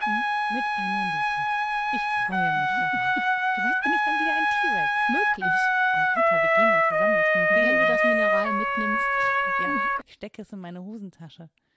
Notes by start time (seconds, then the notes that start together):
0.00 G#5
2.31 F#5
3.82 G#5
5.40 F#5
6.16 E5
6.91 D#5
8.44 C#5